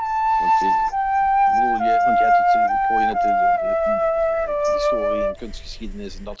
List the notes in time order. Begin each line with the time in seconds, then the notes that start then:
0.00 A5
0.90 G5
1.78 F5
2.67 G5
3.13 F5
3.57 E5
4.47 D5